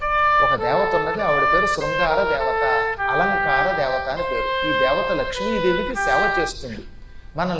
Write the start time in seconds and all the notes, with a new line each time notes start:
0.00 D5
0.58 A4
1.18 D5
1.79 C5
2.09 A#4
2.38 A4
2.97 G4
4.16 C5
5.34 B4
5.94 G4